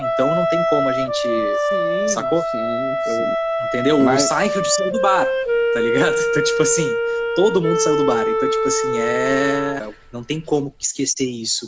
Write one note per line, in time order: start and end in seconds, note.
0.00 1.07 E5
1.07 2.16 D5
2.19 4.36 E5
4.36 4.91 D5
4.91 5.45 C5
5.45 7.61 A#4
7.61 9.79 A4